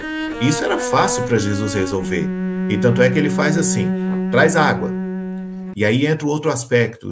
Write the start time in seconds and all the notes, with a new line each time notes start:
0.00 D#4
0.31 A#3
0.63 B3
1.32 C#4
1.97 F#3